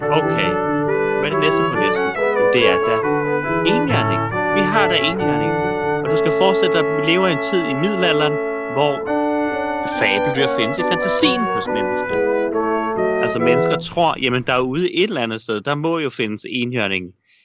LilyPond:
<<
  \new Staff \with { instrumentName = "trumpet" } { \time 4/4 \tempo 4 = 139 a'2 b'4 cis''4 | d''8 fis''8 e''8 d''8 cis''4 b'4~ | b'4 a'4 d''4 e''4 | fis''2 e''2~ |
e''1~ | e''4 fis''2 g''4 | fis''8 e''8 d''4 cis''4 b'4~ | b'4 cis''4 dis''4 e''4 | }
  \new Staff \with { instrumentName = "horn" } { \time 4/4 fis'8 g'8 a'2 g'4 | a'4 b'4. a'4. | gis'4 e'4 fis'4 a'4~ | a'1~ |
a'1~ | a'2. b'4 | cis''4 fis'8 b'4 ais'8 fis'4 | e'2 fis'4 gis'4 | }
  \new Staff \with { instrumentName = "trombone" } { \time 4/4 d'2. e'4 | d'8 cis'8 b4 cis'8 e'8 fis'8 b8 | e'8 d'8 cis'4 d'4. cis'8 | d'2 cis'2~ |
cis'1~ | cis'4 d'2. | cis'4 d'8 e'8 fis'4 d'4 | b4 a2 b4 | }
  \new Staff \with { instrumentName = "tuba" } { \time 4/4 d8 e8 fis8 d8 g4 fis8 e8 | fis4 gis4 a4 d4 | e4 a,4 fis8 d8 a4 | d8 e8 fis8 d8 a2~ |
a1~ | a4 d'4 cis'4 b4 | ais4 b4 fis4 b4 | gis4 a4 fis4 e4 | }
>>